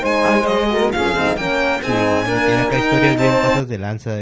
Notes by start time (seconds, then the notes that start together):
0.00 G#3 D#4 C5 G#5
0.46 G#4 D#5
0.69 F#4 A#4
0.92 C#4 F4 G#4 F5
1.15 C4 D#4
1.36 A#3 C#4 A#4 G5
1.82 C4 D#4 G#4 G#5
2.25 A#3 D4 A#4
2.71 D#4 G5
3.17 C4 C5 A5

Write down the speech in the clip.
A la verga, güey. Simón, y tiene acá historias bien pasas de lanza.